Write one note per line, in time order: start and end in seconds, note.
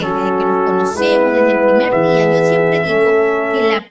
0.00 0.94 F#3
0.00 0.95 C#4
0.00 0.94 F#4
0.00 0.96 A4
0.94 1.89 G#3
0.94 2.87 B3
0.94 1.89 E4
0.94 1.91 B4
1.91 2.86 E3
1.91 2.86 G#4
1.91 3.79 E5
2.86 3.79 A3
2.86 3.79 C#4
2.86 3.79 A4